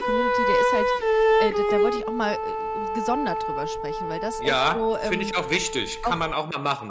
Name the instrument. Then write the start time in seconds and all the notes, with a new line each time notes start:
violin
0.00 B4
1.00 A4
1.51 G#4
2.02 A4